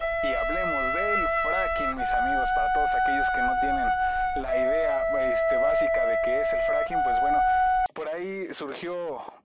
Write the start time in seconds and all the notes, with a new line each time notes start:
0.00 E5
1.96 F#5
4.45 E5
6.88 F#5